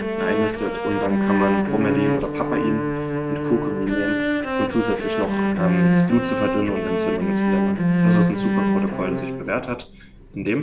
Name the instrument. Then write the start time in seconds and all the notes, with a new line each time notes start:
cello
0.00 A3
0.54 A#3
1.09 G3
1.67 C#3
2.21 D3
3.88 D4
4.44 C4
4.70 A#3
4.99 A3
5.28 G3
5.57 F3
6.09 C4
6.68 A3
7.19 G3
7.78 F3
8.32 G3
8.90 C3